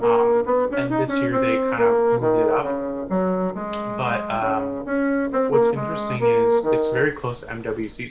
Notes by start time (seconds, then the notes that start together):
0.00 A#3
0.45 B3
0.71 C#4
0.89 D#4
1.07 C#4
1.31 C4
1.77 A#3
2.20 D#3
2.62 C#3
3.09 F#3
3.54 G#3
4.40 C#3
4.85 C#4
5.32 C4
5.51 A#3
5.75 G#3
6.19 A#3
6.62 D#3